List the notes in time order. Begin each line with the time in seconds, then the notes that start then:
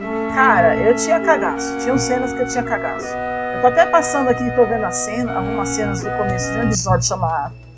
0.00 A3 C#4 A4 E5
1.17 G4
1.48 A#3 F#4
1.55 F#5
2.64 E5
2.99 B3 D#5
5.25 A#3 C#4 F#5
5.99 B3 D#5
6.38 C#4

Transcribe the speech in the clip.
cara, eu tinha cagaço. Tinham cenas que eu tinha cagaço. Eu tô até passando aqui e tô vendo a cena, algumas cenas do começo de um episódio chamado